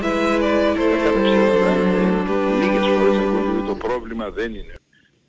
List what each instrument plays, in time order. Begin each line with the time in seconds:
0.00 cello G#3, viola E4, violin B4 E5
0.40 violin D5
0.75 cello A3, violin A4 C5
1.14 cello G3
1.51 cello F#3, viola D4
2.26 cello G3, violin G4 B4